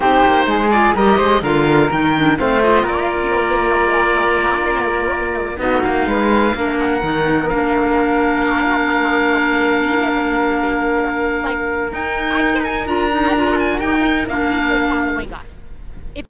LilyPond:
<<
  \new Staff \with { instrumentName = "oboe" } { \time 4/4 \tempo 4 = 126 c''4. d''8 dis''4 f''4 | g''4 f''8 dis''8 d''2~ | d''2.~ d''8. dis''16~ | dis''16 f''2 fis''4. f''16~ |
f''1~ | f''1~ | f''4 g''4. gis''8 ais''4~ | ais''8 gis''8 g''4 f''2 | }
  \new Staff \with { instrumentName = "flute" } { \time 4/4 g'4 gis'4 ais'8 c''8 ais'4~ | ais'4 c''4 ais'2~ | ais'2.~ ais'8. fis'16~ | fis'8. b'4 ais'2~ ais'16~ |
ais'1~ | ais'1~ | ais'1~ | ais'1 | }
  \new Staff \with { instrumentName = "clarinet" } { \time 4/4 dis'4. f'8 g'4 f'4 | dis'8 d'8 c'8 f'2~ f'8~ | f'2.~ f'8. dis'16~ | dis'4.~ dis'16 d'4 dis'4 d'16~ |
d'1~ | d'1~ | d'4 dis'2 f'8 dis'8 | f'4 dis'4 d'2 | }
  \new Staff \with { instrumentName = "cello" } { \time 4/4 c'8 ais8 gis4 g8 gis8 d4 | dis4 a4 ais2~ | ais2.~ ais8. b16~ | b16 ais8 gis4 ais4 dis4 ais16~ |
ais1~ | ais1~ | ais4 dis'2 d'4~ | d'4 dis'4 ais2 | }
>>